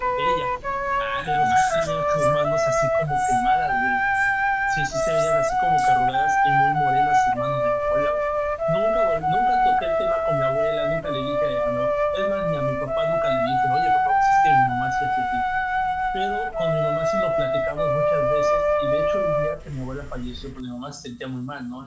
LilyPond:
\new Staff \with { instrumentName = "flute" } { \time 4/4 \tempo 4 = 98 b'4 cis''4 fis''8. e''16 d''4 | e''4 fis''4 g''2 | e''4 fis''4 g''4 fis''4 | d''2 e''4 fis''4 |
e''2 d''2~ | d''4 e''4 fis''4 g''4 | fis''2. e''4~ | e''4 d''2. | }